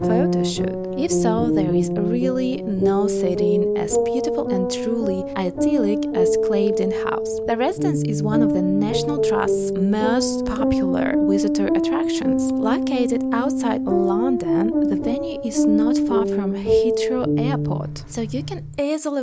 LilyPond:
\new Staff \with { instrumentName = "tuba" } { \time 4/4 \tempo 4 = 108 f4 fis4 f8 dis8 f4 | fis4 g4 gis4 ais4 | b4 cis'4 d'4 a4~ | a2 d4 d'4 |
ais8 a8 g4 b4 c'4 | d'4 e'4 c'2~ | c'4 f'4 e'8 d'8 cis'4 | d'4 g4 a4 d4 | }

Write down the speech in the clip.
photo shoot? If so, there is really no setting as beautiful and truly idyllic as Cliveden House. The residence is one of the National Trust's most popular visitor attractions. Located outside London, the venue is not far from Heathrow Airport, so you can easily